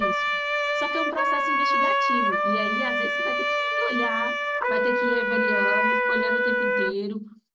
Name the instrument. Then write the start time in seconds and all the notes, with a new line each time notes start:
trumpet
0.00 D5
1.15 C#5
2.31 D5
4.63 B4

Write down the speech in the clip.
isso. Só que é um processo investigativo. E aí, às vezes, você vai ter que ir olhar, vai ter que ir reavaliando, olhando o tempo inteiro,